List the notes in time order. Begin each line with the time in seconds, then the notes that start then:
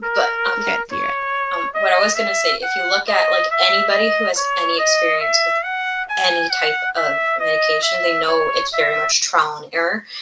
0.02 A#4
0.90 C#5
1.73 D#5
2.14 E5
2.61 F#5
3.07 D#5
3.50 E5
3.90 D#5
4.36 C#5
4.77 D#5
5.20 E5
5.63 F#5
6.08 G#5
6.49 F#5
6.96 E5
7.39 D#5
7.82 E5
8.26 C#5
8.72 E5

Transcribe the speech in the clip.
But okay. Good. um, what I was gonna say, if you look at like anybody who has any experience with any type of medication, they know it's very much trial and error.